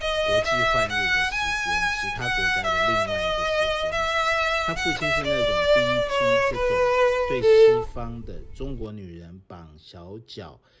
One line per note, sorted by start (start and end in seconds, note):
0.00 0.43 D#5
0.44 0.88 E5
0.89 1.31 F#5
1.31 2.18 G#5
2.21 2.63 F#5
2.63 3.06 E5
3.06 3.91 D#5
3.91 4.75 E5
4.75 4.97 F#5
5.01 5.23 E5
5.24 6.08 D5
6.08 6.52 C#5
6.54 7.41 B4
7.41 7.84 A4